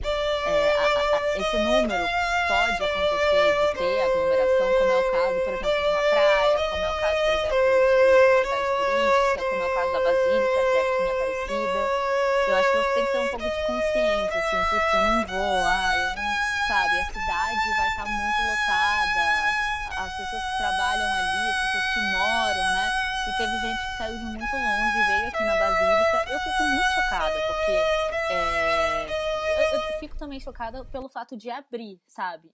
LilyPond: \new Staff \with { instrumentName = "violin" } { \time 4/4 \tempo 4 = 64 d''4. dis''8 f''4 d''4 | c''2 d''4 dis''4 | c''4 cis''4 c''2~ | c''16 cis''2 dis''4 e''8.~ |
e''16 fis''4 gis''4 a''4 gis''8.~ | gis''4~ gis''16 fis''2~ fis''8.~ | fis''2 gis''4 e''4 | fis''4 dis''4 e''4 dis''4 | }